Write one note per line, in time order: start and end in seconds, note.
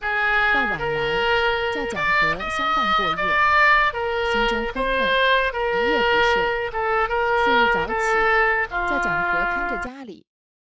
0.01 0.79 G#4
0.79 1.95 A#4
1.95 2.34 D5
2.39 3.16 D#5
3.16 3.93 D5
3.93 4.72 A#4
4.75 5.53 C5
5.53 6.71 A#4
6.72 7.08 A4
7.08 7.87 A#4
7.88 8.67 A4
8.71 9.87 F4